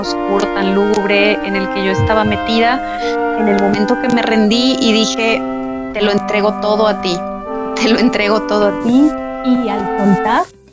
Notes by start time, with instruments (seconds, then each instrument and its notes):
0.00 bassoon D4, clarinet F4, oboe A#4, flute F5
0.77 bassoon D#4, clarinet D#4, flute G5
1.12 bassoon D4
1.51 bassoon C4, oboe C5
1.85 bassoon A#3
2.25 bassoon G#3, flute F5
2.98 bassoon A#3, clarinet D4, oboe A#4
3.37 oboe G#4
3.73 bassoon B3, oboe G4, flute G5
4.47 clarinet C4, bassoon C4, flute E5
5.24 bassoon C3
5.96 bassoon G3, clarinet B3, flute D5
7.44 bassoon A3, clarinet C4
8.18 bassoon B3, clarinet D4
8.91 bassoon C4, clarinet C4, flute E5
9.66 bassoon A3, oboe A4, flute F#5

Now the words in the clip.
oscuro, tan lúgubre en el que yo estaba metida, en el momento que me rendí y dije, te lo entrego todo a ti, te lo entrego todo a ti y al soltar